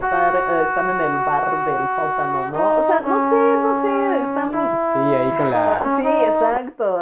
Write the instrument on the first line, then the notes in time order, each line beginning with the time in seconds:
trombone
0.01 F#4
2.54 D#4
3.02 C#4
4.52 E4
5.53 D#4
5.83 C#4
6.03 D#4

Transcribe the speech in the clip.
está, eh, están en el bar del sótano, ¿no? O sea, no sé, no sé, están... Sí, ahí con la Ah, sí, exacto.